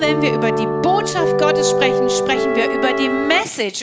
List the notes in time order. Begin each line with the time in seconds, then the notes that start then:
0.00 D3 A3 F#4 D5
1.14 G3 B3 G4
2.30 A3 C#4 E5